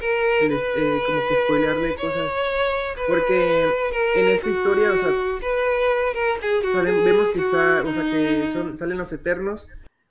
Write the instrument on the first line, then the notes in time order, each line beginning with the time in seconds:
violin
0.00 A#4
0.49 B4
1.97 C#5
2.96 B4
3.91 A#4
4.42 F#4
5.41 B4
6.13 A#4
6.41 G#4
6.63 F#4
6.86 G#4
7.37 F#4
7.85 D#4